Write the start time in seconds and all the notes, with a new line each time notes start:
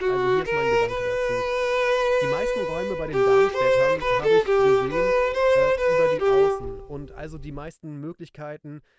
0.00 F#4
0.45 A#4
0.88 B4
3.12 G4
3.53 C5
4.00 B4
4.23 A4
4.45 G4
4.91 B4
5.34 C5
5.77 B4
6.19 G4